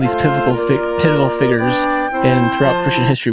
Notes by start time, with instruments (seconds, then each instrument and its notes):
0.00 bassoon A3, clarinet F4, oboe C5, flute F5
0.52 bassoon A#3, oboe A#4, flute D5
1.57 bassoon B3, clarinet D4, oboe D5, flute G5
2.10 bassoon C4, clarinet E4, oboe C5
2.61 bassoon F3, clarinet F4, flute A5
2.90 clarinet E4